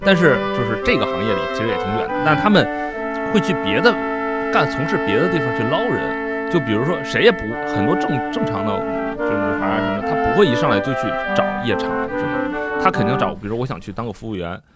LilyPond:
<<
  \new Staff \with { instrumentName = "flute" } { \time 4/4 \tempo 4 = 144 d''2 e''2 | fis''4 g''4 fis''4 e''4~ | e''1~ | e''1~ |
e''2 fis''2 | e''2 d''4 e''4 | f''4 d''4 e''4 d''4 | c''4 b'4 a'4 g'4 | }
  \new Staff \with { instrumentName = "oboe" } { \time 4/4 b'2 c''2~ | c''4 b'4 a'2~ | a'1~ | a'1~ |
a'1~ | a'4. g'8 f'4 ais'4 | a'4. g'2~ g'8~ | g'8 fis'8 g'4 fis'4 d'4 | }
  \new Staff \with { instrumentName = "clarinet" } { \time 4/4 g'1 | a'4 d'2 cis'4~ | cis'1~ | cis'1~ |
cis'2 d'2~ | d'4 cis'4 d'2 | c'4 d'4 c'4 b4 | c'4 d'4. c'8 b4 | }
  \new Staff \with { instrumentName = "bassoon" } { \time 4/4 g2 c'4 b8 c'8 | b8 a8 b8 cis'8 d'4 a4~ | a1~ | a1~ |
a2 d2 | a2 ais8 a8 g4 | a4 b4 c'4 g4 | a4 b8 c'8 d'8 d8 g4 | }
>>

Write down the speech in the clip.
但是就是这个行业里其实也挺卷的，但是他们会去别的干从事别的地方去捞人。就比如说，谁也不很多正正常的，嗯就是女孩啊什么，她不会一上来就去找夜场什么，嗯她肯定找，比如说我想去当个服务员，